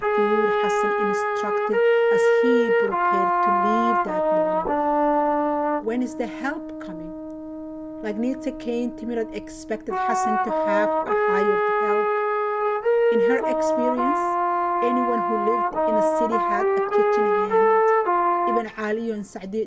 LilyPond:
\new Staff \with { instrumentName = "trombone" } { \time 4/4 \tempo 4 = 103 gis'2. ais'4~ | ais'4 f'2 dis'4 | d'2 dis'2~ | dis'1~ |
dis'4 fis'4 dis'4 gis'4~ | gis'2 ais'4 dis'4 | f'2. dis'4 | f'8 g'8 gis'4 a'4 f'4 | }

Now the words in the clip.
food, Hassan instructed as he prepared to leave that morning. When is the help coming? Like Nitze Kane, Timirat expected Hassan to have a hired help. In her experience, anyone who lived in a city had a kitchen hand. Even Ali and Saadi